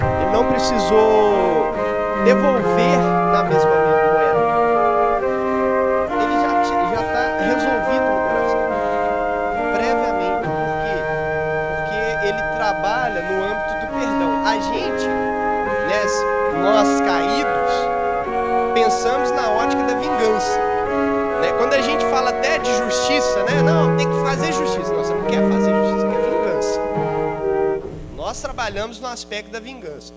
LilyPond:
<<
  \new Staff \with { instrumentName = "flute" } { \time 4/4 \tempo 4 = 69 c''2 dis''4 f''4 | g''4 f''4 dis''4 f''4 | g''2 f''2 | g''1 |
ais''4 gis''2 f''4~ | f''4 fis''4 gis''4 fis''4 | e''2 dis''4 cis''4~ | cis''4 dis''4 b'4 ais'4 | }
  \new Staff \with { instrumentName = "flute" } { \time 4/4 g'2 c''4. d''8 | dis''4 d''4 c''4 ais'4~ | ais'4 c''2 ais'4~ | ais'1~ |
ais'4 gis'4 c''4 cis''4~ | cis''2 b'2 | cis''2 b'2 | ais'8 gis'8 ais'4. gis'4 g'8 | }
  \new Staff \with { instrumentName = "trombone" } { \time 4/4 dis'2. gis'4 | ais'4. gis'8 g'4 f'4 | dis'2. d'4 | dis'1~ |
dis'2 gis'2~ | gis'4 fis'2~ fis'8 gis'8~ | gis'4 fis'2 gis'4 | fis'8 e'8 dis'2. | }
  \new Staff \with { instrumentName = "double bass" } { \time 4/4 c'4. ais8 gis8 g8 f4 | dis4 ais4 c'4 d'4 | dis'8 d'8 c'8 ais8 gis4 ais4 | dis2. dis'4 |
cis'4 c'4 gis4 cis'4 | b4 ais4 b8 cis'8 dis'4 | cis'8 b8 ais4 b4 e4 | fis4 g4 gis4 dis4 | }
>>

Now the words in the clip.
Ele não precisou devolver na mesma moeda. Ele já já está resolvido no coração dele, previamente. Por quê? Porque ele trabalha no âmbito do perdão. A gente, né, nós caídos, pensamos na ótica da vingança. Né? Quando a gente fala até de justiça, né? Não, tem que fazer justiça. Não, você não quer fazer justiça, quer vingança. Nós trabalhamos no aspecto da vingança.